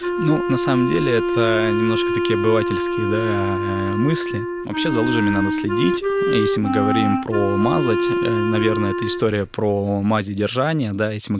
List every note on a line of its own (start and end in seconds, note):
0.00 4.68 F4
4.70 5.66 D#4
5.66 5.99 F4
6.00 6.60 G4
6.60 7.24 C4
7.30 9.23 F4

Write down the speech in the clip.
Ну, на самом деле, это немножко такие обывательские да, э, мысли. Вообще за лыжами надо следить. Если мы говорим про мазать, э, наверное, это история про мази держания, да, если мы